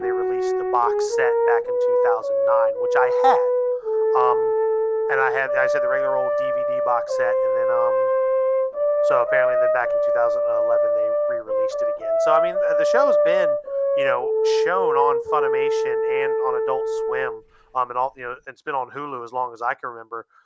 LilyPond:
\new Staff \with { instrumentName = "horn" } { \time 4/4 \tempo 4 = 110 fis'4. gis'8 ais'4 b'4 | cis''4 b'2 a'4~ | a'2 d''2~ | d''4 c''2. |
d''4 dis''4 d''2~ | d''4 c''8 d''8 e''4 d''4~ | d''4 cis''4 a'4 ais'4 | a'1 | }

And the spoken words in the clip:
They released the box set back in 2009, which I had. Um, and I had, I said, the regular old DVD box set. And then, um, so apparently, then back in 2011, they re released it again. So, I mean, the show's been, you know, shown on Funimation and on Adult Swim um, and all you know, it's been on Hulu as long as I can remember.